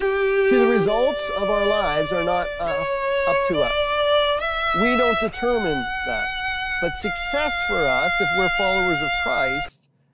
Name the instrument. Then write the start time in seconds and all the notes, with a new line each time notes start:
violin
0.00 G4
0.87 D5
2.67 C#5
3.53 D5
4.40 E5
5.33 F#5
7.02 F5